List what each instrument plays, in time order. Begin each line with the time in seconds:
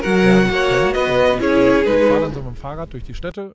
0.00 cello F#3, viola F#4, violin A#4 F#5
0.49 cello A#3, violin C#5
0.93 cello B3, violin B4 D#5
1.39 cello C#4, viola E4, violin G#4 C#5
1.85 cello G#3, viola D#4, violin B4